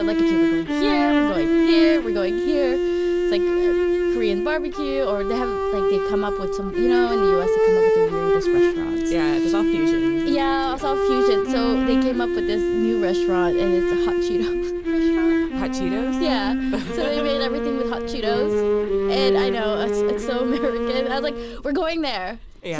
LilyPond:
\new Staff \with { instrumentName = "viola" } { \time 4/4 \tempo 4 = 89 e'4 d'4 e'4 f'4~ | f'2. g'4~ | g'2 f'8 g'8 a'4 | g'8 f'8 e'2. |
g'4 c'4 f'2~ | f'2 e'4 c'4~ | c'4 ais2 gis4 | g4 gis4 ais2 | }